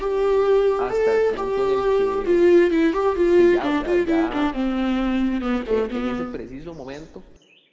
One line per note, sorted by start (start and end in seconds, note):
0.00 0.89 G4
0.89 1.35 A4
1.36 2.25 G4
2.25 2.70 F4
2.70 2.93 E4
2.93 3.15 G4
3.15 3.61 F4
3.62 3.85 D4
3.85 4.06 F4
4.06 4.29 E4
4.33 4.53 D4
4.53 5.41 C4
5.41 5.63 B3
5.67 5.89 A3
5.90 6.35 B3